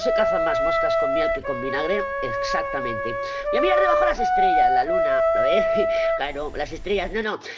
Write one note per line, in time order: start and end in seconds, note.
0.00 1.38 E5
1.43 3.44 C#5
3.44 4.13 D5
4.15 4.84 F#5
4.85 6.23 E5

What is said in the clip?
se cazan más moscas con miel que con vinagre, exactamente. Voy a mirar debajo las estrellas, la luna, ¿lo ves? Claro, las estrellas, no, no.